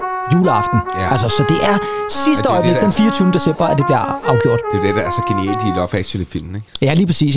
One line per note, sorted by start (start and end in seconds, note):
0.00 0.42 F#4
0.45 0.85 F4
0.85 1.27 F#4
1.27 2.11 G#4
2.13 2.51 C#4
2.51 2.93 D#4
2.94 3.57 C#4
3.60 3.79 D#4
3.79 4.00 F4
4.00 4.21 C#4
4.23 4.63 A#4
4.63 5.04 G#4
5.04 5.46 F4
5.46 5.88 F#4